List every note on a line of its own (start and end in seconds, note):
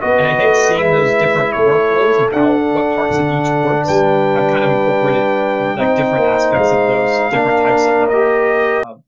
0.00 0.40 B3
0.00 0.76 F#4
0.00 1.55 B4
0.00 0.77 D#5
0.40 0.77 A3
0.76 1.54 G#3
0.76 2.30 E4
0.76 1.52 E5
1.52 2.32 A3
1.52 3.84 A4
1.52 2.29 C#5
2.31 3.09 D4
2.31 5.78 D4
2.31 3.85 F#5
3.10 3.87 D3
3.84 5.79 G3
3.84 5.76 B4
3.84 6.53 G5
5.78 6.15 C4
5.78 7.32 D#4
5.78 7.32 C5
6.15 6.54 A#3
6.53 7.31 G#3
6.53 8.07 F5
7.31 8.83 A#3
7.31 8.11 D4
7.31 8.83 A#4
8.08 8.83 G4
8.08 8.83 D#5